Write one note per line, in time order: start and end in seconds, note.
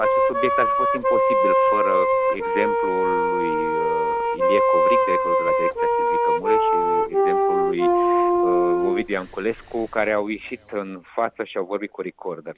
0.00 0.31 C5
0.31 0.98 C#5
1.02 2.37 C5
2.38 4.38 A#4
4.38 5.73 C5
5.75 6.40 A#4
6.40 7.08 A4
7.08 7.74 G4
7.74 9.09 F4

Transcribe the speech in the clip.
acest subiect ar fi fost imposibil fără exemplul lui uh, Ilie Covric, directorul de la Direcția Silvică Mure și exemplul lui uh, Ovidiu Anculescu, care au ieșit în față și au vorbit cu Recorder.